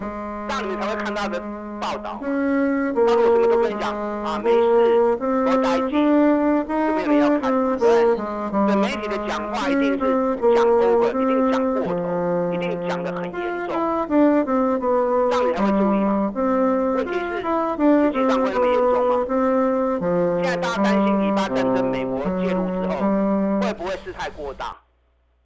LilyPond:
\new Staff \with { instrumentName = "bassoon" } { \time 4/4 \tempo 4 = 81 gis2. cis'4 | ais4 gis4 ais4 c'4 | d'4 dis'8 d'8 c'8 ais8 gis8 g8 | gis4 cis'8 c'8 ais4 c'4 |
f2 f'8 e'8 d'8 c'8 | b4 g4 c'4 f'8 e'8 | d'8 c'8 b4 c'4 f4 | g4 c4 fis4 g4 | }